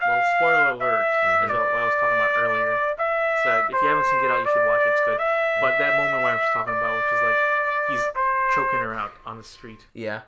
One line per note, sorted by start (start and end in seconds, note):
0.00 0.74 F5
0.79 1.47 E5
1.47 2.96 D5
2.98 3.72 E5
3.72 4.45 C5
4.45 5.18 D5
5.18 6.66 E5
6.66 8.14 D5
8.15 8.89 C5